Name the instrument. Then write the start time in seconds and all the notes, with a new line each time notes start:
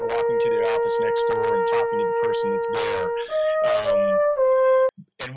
horn
0.00 A#4
3.28 D#5
3.84 D5
4.36 C5